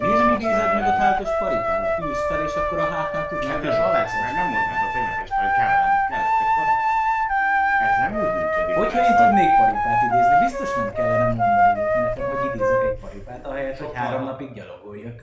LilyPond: \new Staff \with { instrumentName = "flute" } { \time 4/4 \tempo 4 = 148 d''4 e''4 fis''4 e''4~ | e''4 d''2.~ | d''4 e''4 a''2~ | a''4 g''2 a''4~ |
a''2 g''2 | dis''2 f''4 g''4 | gis''4 f''4 cis''4 dis''4 | f''4 dis''4 cis''4 c''4 | }